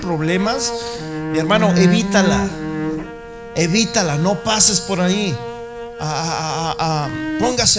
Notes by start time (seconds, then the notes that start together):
0.00 A#3
0.98 D#3
1.52 F3
2.00 G3
2.49 D#3
3.03 A#3
7.02 D#4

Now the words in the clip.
problemas, mi hermano, evítala. Evítala, no pases por ahí. póngase